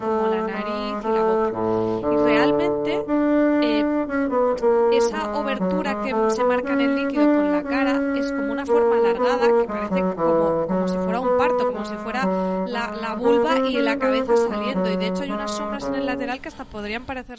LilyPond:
\new Staff \with { instrumentName = "bassoon" } { \time 4/4 \tempo 4 = 118 a4 gis4 a4 a,4 | d2 d'2 | cis'8 b8 ais4 gis4 fis8 gis8 | a8 b8 cis'4 d'4 cis'4~ |
cis'4 ais4 b8 ais8 gis8 fis8 | e4 fis4 b4 gis4 | fis4 gis4 ais8 c'8 cis'8 c'8 | ais8 gis8 fis4 gis4 cis4 | }